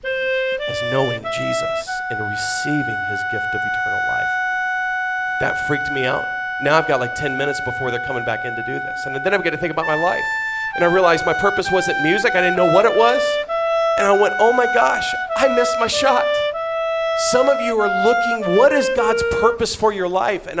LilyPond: \new Staff \with { instrumentName = "clarinet" } { \time 4/4 \tempo 4 = 98 c''4 d''4 e''4 fis''4~ | fis''1~ | fis''1~ | fis''1 |
a''4. g''8 fis''4 g''4 | fis''8 e''8 d''4 e''4 fis''4~ | fis''4 e''4 d''4 e''4~ | e''4 f''4 d''8 c''8 ais'4 | }